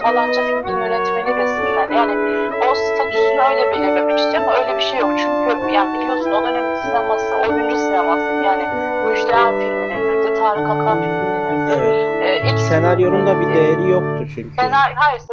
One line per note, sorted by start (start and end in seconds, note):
0.00 0.66 B3
0.00 0.34 D#4
0.00 0.64 B4
0.00 0.62 D#5
0.34 0.64 E4
0.64 1.26 F#3
0.64 1.87 F#4
0.64 1.27 A#4
0.64 1.24 C#5
1.24 1.57 B3
1.24 1.57 B4
1.24 1.86 D5
1.57 1.87 C#4
1.57 1.88 A4
1.87 2.48 D4
1.87 3.13 E4
1.87 2.51 G#4
1.87 2.50 B4
2.48 3.10 C#4
2.48 3.13 A4
2.48 3.73 E5
3.11 3.73 A3
3.11 4.65 A4
3.11 3.76 C#5
3.73 4.36 D4
3.73 4.34 D5
3.73 4.04 F#5
4.09 4.37 G5
4.34 4.98 C#4
4.34 4.96 E5
4.34 6.22 A5
4.65 4.96 G4
4.97 5.60 D4
4.97 5.59 F4
4.97 5.56 D5
5.56 6.19 D#4
5.56 6.19 F#4
5.56 5.87 C5
5.93 6.83 B4
6.19 7.43 E4
6.19 6.81 E4
6.19 7.48 G5
6.83 7.45 C#4
6.83 8.69 A4
7.46 8.38 D4
7.46 9.91 D4
7.46 9.29 F#5
8.38 8.69 C#4
8.69 9.01 B3
8.69 9.92 B4
9.01 9.32 A3
9.29 9.94 G3
9.29 10.52 E5
9.91 10.55 A3
9.91 10.53 C#4
9.91 12.08 A4
10.53 10.86 D3
10.53 12.39 D4
10.53 11.77 F#5
10.87 11.18 E3
11.19 11.48 F#3
11.48 11.78 D3
11.77 12.41 A3
11.77 13.01 E5
12.08 12.39 E4
12.39 13.00 A2
12.39 13.00 C#4
12.39 12.71 A4
12.73 12.99 G4
12.99 14.24 D3
12.99 14.28 A3
12.99 14.23 F#4
12.99 14.25 D5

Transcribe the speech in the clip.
falanca filmin yönetmeni desinler. Yani o statüsünü öyle belirlemek istiyor ama öyle bir şey yok. Çünkü yani biliyorsun o dönemin sineması oyuncu sinemasıydı. Yani Müjdeer filmi denirdi, Tarık Akan filmi denirdi. Evet. E, X Senaryonun da bir değeri yoktu çünkü. Senaryo, hayır